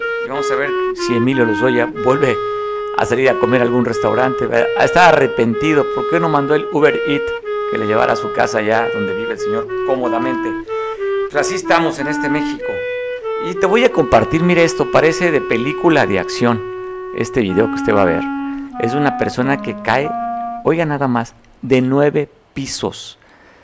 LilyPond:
\new Staff \with { instrumentName = "clarinet" } { \time 4/4 \tempo 4 = 93 ais'8 gis'8 fis'8 f'8 dis'4 gis'4~ | gis'4 fis'4 gis'4 ais'4~ | ais'8 gis'2 ais'4 gis'8~ | gis'4. ais'4 gis'8 fis'8 e'8~ |
e'8 a'8 g'8 fis'8 e'8 d'4 b'8~ | b'8 a'8 g'8 fis'2~ fis'8~ | fis'2. cis'4~ | cis'4 b4 gis4 ais4 | }